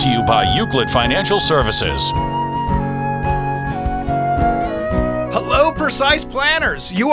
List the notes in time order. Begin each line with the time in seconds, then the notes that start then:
0.00 F#5
0.59 G#5
1.87 A#5
2.79 G#5
3.72 F#5
4.06 F5
4.68 D#5
5.25 C#5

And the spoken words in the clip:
to you by Euclid Financial Services. Precise planners. You